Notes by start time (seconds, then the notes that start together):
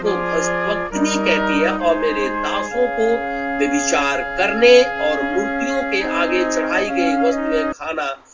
0.00 F3 F4 G#4 D5
0.90 G3 D#4 A#4 D#5
1.79 G#3 G#4 C5
2.67 C#3 C#4 F5
5.11 C#4
5.97 C4 D#4 D#5
6.85 C#4 F5
7.31 D#4 D#5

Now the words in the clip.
को भस्तवक्तनी कहती है और मेरे दासों को विचार करने और मूर्तियों के आगे चढ़ाई गई वस्तुएँ खाना